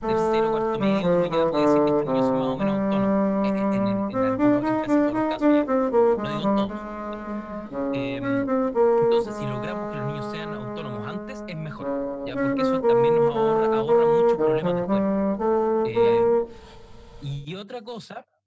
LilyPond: \new Staff \with { instrumentName = "bassoon" } { \time 4/4 \tempo 4 = 117 a4. g8 f8 e8 d4 | c4 g2. | c'8 d'8 dis'8 d'8 dis'8 d'8 c'8 ais8 | gis8 g8 gis2 cis4 |
cis'8 c'8 ais4 gis2~ | gis2. cis4 | cis'8 c'8 ais4 a4 ais4 | dis8 f8 g4 a4 ais4 | }